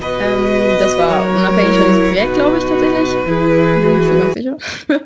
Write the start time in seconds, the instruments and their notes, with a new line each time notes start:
0.00 cello B2, viola F#4, violin B4 D#5
1.07 cello F#3, violin A#4 C#5
1.62 viola E4
2.15 cello B2, viola D#4, violin F#4 B4
3.26 cello E3, viola E4, violin G#4
3.80 viola F#4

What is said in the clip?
Ähm, das war unabhängig von diesem Projekt, glaube ich, tatsächlich. Bin mir nicht so ganz sicher.